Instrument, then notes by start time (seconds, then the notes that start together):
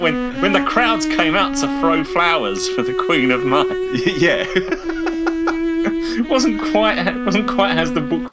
viola
0.00 B3
0.33 C#4
0.70 D#4
1.37 C#4
2.04 F#4
4.83 E4
6.23 D#4
6.90 B3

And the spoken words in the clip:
when when the crowds came out to throw flowers for the Queen of May, yeah. it wasn't quite wasn't quite as the book